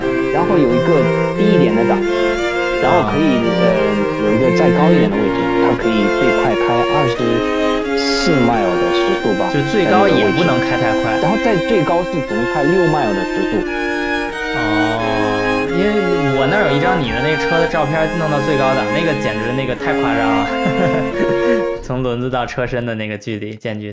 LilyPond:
<<
  \new Staff \with { instrumentName = "violin" } { \time 4/4 \tempo 4 = 88 c''2. f''4~ | f''8 dis''8 d''8 c''2 ais'8~ | ais'8 f''4 cis''4 dis''4 f''8~ | f''8 g''2.~ g''8~ |
g''2 a''2 | gis''4 fis''4 gis''4 f''4~ | f''4 g''4 gis''2~ | gis''4 f''2 cis''4 | }
  \new Staff \with { instrumentName = "violin" } { \time 4/4 g'4 c''8 ais'8 a'8 ais'8 c''8 d''16 c''16~ | c''8 ais'2 a'4 f'8~ | f'8 c''4 ais'4 gis'4.~ | gis'8 cis''4 c''2~ c''8~ |
c''1 | ais'2 gis'2~ | gis'4 ais'4 c''2~ | c''4 gis'8 ais'8 c''4 ais'4 | }
  \new Staff \with { instrumentName = "viola" } { \time 4/4 e'8 f'8 g'4 f'2~ | f'8 g'2 f'8 dis'8 cis'8~ | cis'8 f'2 dis'4 cis'8 | c'8 f'4 e'2~ e'8~ |
e'2 f'2~ | f'4 dis'2 cis'4~ | cis'2 dis'2~ | dis'4 cis'4 c'4 f'4 | }
  \new Staff \with { instrumentName = "cello" } { \time 4/4 c8 d8 e4 f8 g8 a8 ais8 | a8 g8 f8 dis4 f4 ais,8~ | ais,8 a4 ais4 c'4 cis'8~ | cis'8 ais4 c'2~ c'8~ |
c'2 f'4 dis'4 | d'4 dis'4 c'4 cis'4 | b4 ais4 gis2~ | gis4 cis'4 a4 ais4 | }
>>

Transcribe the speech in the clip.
然后有一个低一点的档，然后可以呃有一个再高一点的位置，它可以最快开二十。四 mile 的时速吧，就最高也不能开太快，然后在最高是只能开六 mile 的时速。哦，因为我那儿有一张你的那车的照片，弄到最高档，那个简直那个太夸张了，从轮子到车身的那个距离间距。